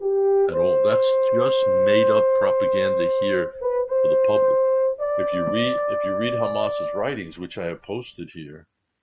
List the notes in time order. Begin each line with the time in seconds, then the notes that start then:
0.00 G4
0.52 C5
3.61 B4
3.88 C5
4.98 D5